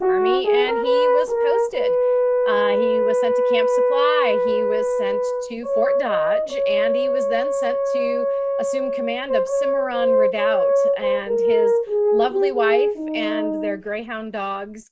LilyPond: \new Staff \with { instrumentName = "horn" } { \time 4/4 \tempo 4 = 139 fis'4 gis'8 ais'8 b'4 ais'4 | b'1~ | b'1~ | b'4 cis''4 dis''4 cis''4~ |
cis''1~ | cis''4. c''8 cis''4 c''4 | cis''4. c''8 ais'4. gis'8~ | gis'8 g'8 gis'4 dis'2 | }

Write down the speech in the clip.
Army and he was posted. Uh, he was sent to Camp Supply. He was sent to Fort Dodge and he was then sent to assume command of Cimarron Redoubt. And his lovely wife and their greyhound dogs